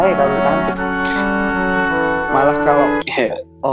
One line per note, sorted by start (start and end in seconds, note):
0.00 1.14 F#3
0.00 0.73 A3
0.00 0.75 C#4
0.00 0.75 F#4
0.73 2.25 C#4
0.73 2.66 F#4
0.73 2.66 A4
1.14 1.52 G3
1.54 1.88 F#3
1.88 2.26 E3
2.26 3.02 D3
2.26 3.02 D4
2.66 3.02 G#4
2.66 3.02 B4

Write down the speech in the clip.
aja kalau cantik. Malah kalau eh,